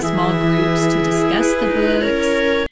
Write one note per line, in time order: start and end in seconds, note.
0.00 1.35 E3
0.00 2.66 E4
0.00 2.01 G#4
0.00 1.35 E5
1.36 1.67 E4
1.36 2.02 B4
1.67 2.00 D#4
2.01 2.66 C#4
2.01 2.66 A#4
2.01 2.66 C#5